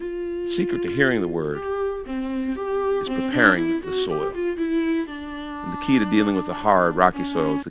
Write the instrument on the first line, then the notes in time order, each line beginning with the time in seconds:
viola
0.00 F4
1.53 G4
2.05 C4
2.56 G4
3.06 C4
3.32 D4
3.55 E4
3.83 F#4
4.10 G4
4.34 F4
4.57 E4
5.06 D4
7.13 C#4